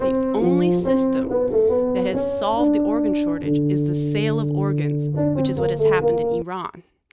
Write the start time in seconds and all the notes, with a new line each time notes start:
0.00 C4
0.40 F3
0.84 C4
1.30 B3
1.51 A3
1.69 B3
2.13 C#4
2.56 D4
3.42 D3
5.16 D4
5.35 C4
5.57 A#3
5.77 A3
6.01 A#3